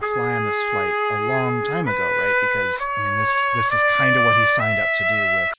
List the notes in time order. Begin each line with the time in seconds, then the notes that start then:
0.01 G#4
1.85 B4
2.79 C#5
3.70 D5
4.59 E5